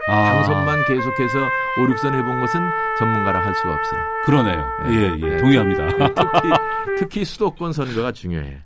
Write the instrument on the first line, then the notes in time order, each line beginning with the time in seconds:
trumpet
0.00 D#5
0.48 D5
0.97 C5
1.89 A4
5.22 G4
6.15 A4
6.86 G4